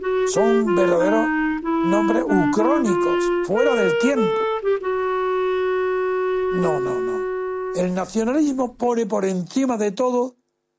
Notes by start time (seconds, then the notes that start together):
0.00 F#4
0.32 G4
0.64 F4
0.96 D#4
1.62 E4
2.25 D4
2.55 E4
2.83 F4
3.53 A#4
4.13 A4
4.62 G4
4.80 F#4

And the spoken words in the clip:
son verdaderos nombres ucrónicos, fuera del tiempo. No, no, no. El nacionalismo pone por encima de todo